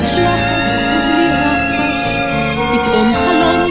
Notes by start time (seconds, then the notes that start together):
0.00 C#3 C#4 G#4 F5
2.01 C#4
2.54 A#3 A#4 F#5
3.11 A3 C4 C5 F5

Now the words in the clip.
שלחת ובלי רחש, פתאום חלון